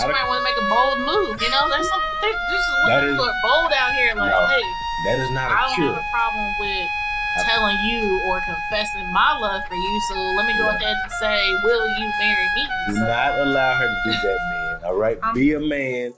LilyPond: \new Staff \with { instrumentName = "oboe" } { \time 4/4 \tempo 4 = 130 cis''2. dis''4~ | dis''4 f''2 fis''4 | gis''4 f''4 ais''2 | gis''1~ |
gis''1~ | gis''4 ais''4 gis''4. fis''8 | f''4. fis''8 gis''4. fis''8 | f''1 | }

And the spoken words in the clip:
She a, might want to make a bold move. You know, there's some. There's just women who are bold out here. Like, no, hey, that is not. I don't cure. have a problem with telling you or confessing my love for you. So let me go Yeah. ahead and say, will you marry me? Do So, not allow her to do that, man. All right? Be a man.